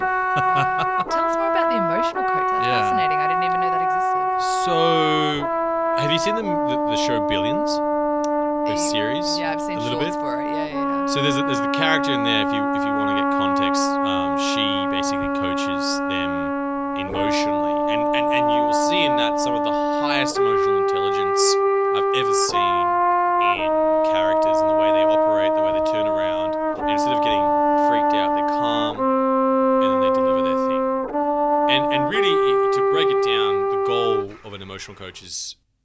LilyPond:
\new Staff \with { instrumentName = "trombone" } { \time 4/4 \tempo 4 = 56 fis'4 e'4 fis'2~ | fis'4 e'4 d'2~ | d'2 cis'2~ | cis'1 |
d'2. g'4~ | g'4 f'4 dis'2~ | dis'4 d'2 c'4~ | c'4 d'4 g'2 | }